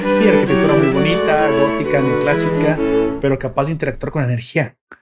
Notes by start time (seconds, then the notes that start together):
0.00 G3 D4 B4
0.24 A4
0.46 F#3 E4 G4 C#5
0.68 E3 D5
0.82 E5
0.90 F#3 A3 F#4 D5
1.15 G#3
1.37 A3 E4 C#5
1.83 D3 F#4 B4
2.27 E3 G#3 E4
2.53 D4
2.74 A2 E3 C#4 A4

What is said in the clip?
sí, arquitectura muy bonita, gótica, neoclásica, pero capaz de interactuar con energía